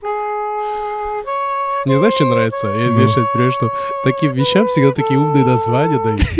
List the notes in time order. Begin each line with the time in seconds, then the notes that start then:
0.02 G#4
1.24 C#5
1.86 C5
2.49 C#5
4.36 B4
4.94 A4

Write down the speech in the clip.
Мне знаешь, что нравится? Я Ну. что это перевожу, что таким вещам всегда такие умные названия дают.